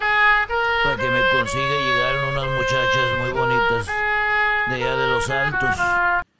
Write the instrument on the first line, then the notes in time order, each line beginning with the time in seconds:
oboe
0.00 G#4
0.49 A#4
0.98 C5
1.44 C#5
2.41 C5
3.34 A#4
3.86 G#4
4.79 A#4
5.28 G#4
5.51 F#4
5.77 F4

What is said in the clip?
para que me consiga llegar unas muchachas muy bonitas de allá de los altos